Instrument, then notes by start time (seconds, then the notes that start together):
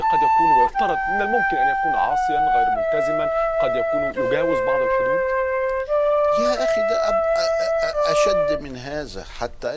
flute
0.00 A5
0.74 G5
2.08 F#5
2.75 E5
4.15 C5
5.87 D5
6.55 E5
7.92 D5